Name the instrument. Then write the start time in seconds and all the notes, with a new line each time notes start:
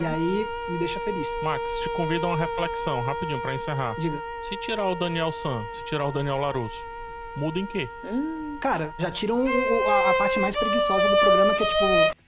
violin
0.00 A#4
9.45 C5
10.54 D5
11.58 D#5